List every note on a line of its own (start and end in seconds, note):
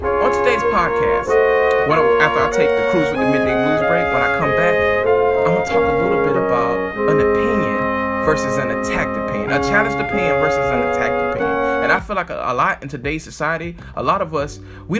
0.00 0.62 C#4
0.00 1.27 F4
0.00 0.59 G#4
0.00 1.29 C#5
0.61 1.25 A#3
0.61 1.24 A#4
1.24 1.89 A3
1.24 1.89 F#4
1.24 1.87 C5
1.24 1.89 D#5
1.88 3.13 A#3
1.88 2.52 F4
1.88 2.49 A#4
1.88 2.51 C#5
2.49 3.15 A#4
2.49 3.12 C#5
2.49 3.14 F#5
3.13 3.76 C4
3.13 5.05 G#4
3.13 4.10 D#5
3.13 3.46 G#5
3.48 3.79 F#5
3.77 4.41 C#4
3.77 4.41 F5
4.10 4.41 C#5
4.41 5.02 G#3
4.41 5.68 C5
4.41 5.04 D#5
5.02 5.65 A3
5.02 5.35 F4
5.02 6.32 F5
5.35 5.67 D#4
5.68 6.02 A#3
5.68 6.94 C#4
5.68 6.95 A#4
6.03 6.31 G#3
6.31 6.94 F#3
6.31 9.47 D#5
6.94 9.46 G#3
6.94 9.47 C4
6.94 10.12 G#4
9.46 10.09 C#3
9.46 10.10 C#4
9.46 11.36 F5
10.10 10.72 C#4
10.10 11.36 G#4
10.10 11.99 C#5
10.72 11.35 B3
11.37 11.99 A#3
11.37 11.99 C#4
11.37 11.99 F#5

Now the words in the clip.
on today's podcast, when I, after I take the cruise with the midday blues break, when I come back, I'm gonna talk a little bit about an opinion versus an attacked opinion, a challenged opinion versus an attacked opinion. And I feel like a, a, lot in today's society, a lot of us we